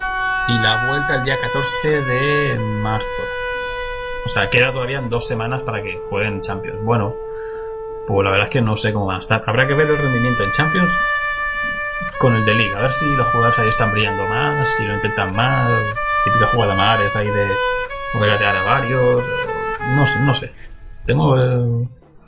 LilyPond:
\new Staff \with { instrumentName = "oboe" } { \time 4/4 \tempo 4 = 94 fis'2 b'4 cis''4 | b'1 | a'1~ | a'2. d''4~ |
d''2. cis''4 | d''2 a'2 | cis''4 d''4 cis''4 b'4 | cis''2 b'8 a'8 gis'4 | }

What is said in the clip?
Y la vuelta el día 14 de marzo. O sea, queda todavía dos semanas para que jueguen Champions. Bueno, pues la verdad es que no sé cómo van a estar. Habrá que ver el rendimiento en Champions con el de Liga. A ver si los jugadores ahí están brillando más, si lo intentan más. Típica jugada mares ahí de regatear a varios. no, no sé. Tengo, eh,